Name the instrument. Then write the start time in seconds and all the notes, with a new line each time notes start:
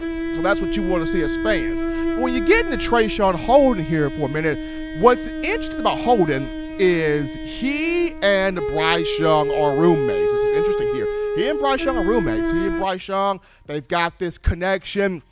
viola
0.00 E4
3.22 D#4
8.56 G#4
11.78 E4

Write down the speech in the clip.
So that's what you want to see as fans. But when you get into Traeshon Holden here for a minute, what's interesting about Holden is he and Bryce Young are roommates. This is interesting here. He and Bryce Young are roommates. He and Bryce Young, they've got this connection.